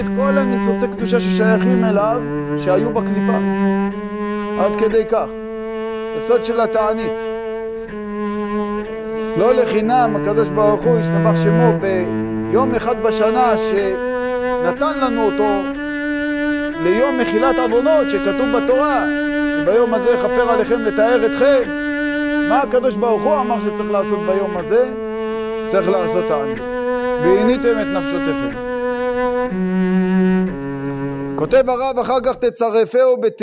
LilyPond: \new Staff \with { instrumentName = "cello" } { \time 4/4 \tempo 4 = 61 g4 fis4 d4 g4 | gis4 a2. | gis4 a4 d4 e4 | a,4 a4 b4 cis'4 |
d'4 e'4 cis'4 d'4 | b4 cis'4 d'4 gis4~ | gis4 a2 b4 | cis'4 b4 fis4 cis4 | }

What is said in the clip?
את כל הניצוצי קדושה ששייכים אליו, שהיו בקליפה. עד כדי כך. יסוד של התענית. לא לחינם הקדוש ברוך הוא השתבח שמו ביום אחד בשנה שנתן לנו אותו ליום מחילת עוונות שכתוב בתורה כי ביום הזה יכפר עליכם לתאר אתכם מה הקדוש ברוך הוא אמר שצריך לעשות ביום הזה? צריך לעשות תענית והניתם את נפשותיכם כותב הרב אחר כך תצרפהו